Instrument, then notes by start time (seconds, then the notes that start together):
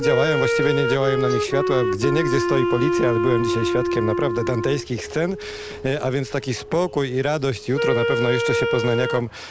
clarinet
0.00 A#4
0.98 G#4
1.47 F#4
1.98 F4
4.84 G#4
7.75 A#4